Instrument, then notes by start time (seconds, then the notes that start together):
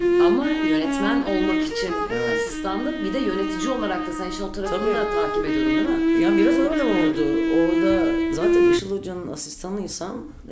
viola
0.00 F4
0.41 D#4
0.81 C#4
1.26 D#4
1.70 A#4
1.89 G#4
2.10 A#4
2.50 D#4
4.64 G#4
5.46 D#4
5.85 E4
6.71 D#4
7.13 E4
8.40 F4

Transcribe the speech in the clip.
Ama yönetmen olmak için Evet. asistandın. Bir de yönetici olarak da sen işin o tarafını Tabii. da takip ediyordun değil mi? Yani biraz Onu öyle oldu. Orada zaten Işıl Hoca'nın asistanıysam